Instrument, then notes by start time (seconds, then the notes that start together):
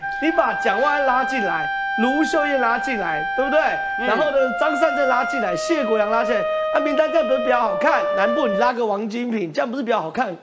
clarinet
0.00 G5
4.36 F5
5.44 D#5
7.63 D5